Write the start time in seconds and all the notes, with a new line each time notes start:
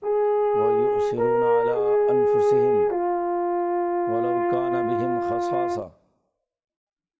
0.02 G#4
1.17 A#4
1.74 G#4
2.90 F4